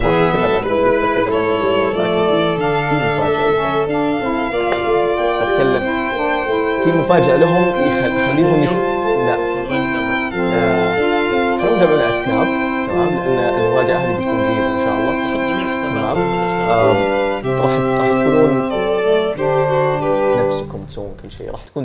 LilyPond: <<
  \new Staff \with { instrumentName = "violin" } { \time 4/4 \tempo 4 = 93 e''4 b'4 cis''4 d''4 | f''4 e''4 f''2 | g''2. a''4 | g''4 a''2 g''4 |
f''2 g''2 | a''2 g''2~ | g''4 f''2 e''4~ | e''4 d''4 c''4 b'4 | }
  \new Staff \with { instrumentName = "violin" } { \time 4/4 gis'8 a'8 b'4 a'2~ | a'2. d''4~ | d''4 c''2.~ | c''2.~ c''8 ais'8 |
a'2 d''4 c''4~ | c''1~ | c''2 b'4 g'4~ | g'4 a'4 g'8 fis'8 g'4 | }
  \new Staff \with { instrumentName = "saxophone" } { \time 4/4 b4 e'2 a4 | d'4. cis'8 d'8 e'8 f'4~ | f'4 e'8 d'8 e'4 f'4~ | f'8 e'8 f'2 e'4 |
c'4 f'2 e'4 | f'2 e'2~ | e'4 a'4 d'4 c'4~ | c'4. a8 d'2 | }
  \new Staff \with { instrumentName = "tuba" } { \time 4/4 e8 fis8 gis4 a8 g8 f8 e8 | d4 a4 d'8 c'8 ais8 a8 | ais8 g8 c'8 ais8 a8 g8 f4 | c'4 f8 g8 a8 ais8 c'4 |
f4 d'8 c'8 ais4 c'4 | f8 g8 a8 f8 c'2~ | c'4 f4 g4 c4 | c'4 fis4 d4 g4 | }
>>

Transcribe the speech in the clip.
راح أتكلم عنه وقلت بتكلم عنه من زمان ولكن في مفاجأة لهم. يعني بتكلم في مفاجأة لهم يخل... خليهم يس... لا. وين يتابعوك؟ آه، خلوهم يتابعونا على سناب تمام؟ لأن المفاجأة هذه بتكون قريبة إن شاء الله. بحط جميع حسابات تمام. محمد الاشلام راح راح تكونون بنفسكم تسوون كل شيء. راح تكون